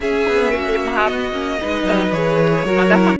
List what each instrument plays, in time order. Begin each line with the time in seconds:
0.00 viola C#4, cello C#4, violin G#4 E5
0.27 cello B3
0.53 cello A#3, violin F#4
1.05 viola B3, cello B3, violin D#5
1.32 cello A#3, viola C#4
1.60 cello G#3, viola D#4, violin B4
1.83 cello F#3
2.11 cello E3, viola G#4, violin C#5
2.65 cello F#3, viola F#4, violin A#4
2.90 viola E4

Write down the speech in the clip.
zu gucken gegeben haben, ähm, hat man davon